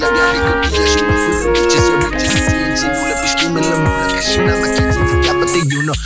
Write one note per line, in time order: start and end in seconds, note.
0.00 0.70 A#3
0.00 0.70 C#4
0.00 0.33 F4
0.00 0.70 A#4
0.35 0.70 G4
0.70 1.40 G#3
0.70 1.41 D#4
0.70 1.44 G#4
0.70 1.40 C5
1.40 2.11 A#3
1.40 2.09 F4
1.40 2.11 A#4
1.40 2.09 C#5
2.09 2.83 C4
2.09 2.80 D#4
2.09 3.52 G#4
2.09 2.80 D#5
2.80 4.21 C#4
2.80 3.53 C#4
2.80 3.51 F5
3.53 4.24 F#3
3.53 4.23 A#4
3.53 4.95 D#5
4.23 4.95 G#3
4.23 4.93 C4
4.23 5.63 G#4
4.93 5.63 C#3
4.93 5.63 F4
4.93 5.63 C#5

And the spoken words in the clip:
La garde des coquillages, you know who the richest. Yeah, we just chillin' là, puis j'creamin' le moule. Caché dans ma kitchen, c'est capoté, you know.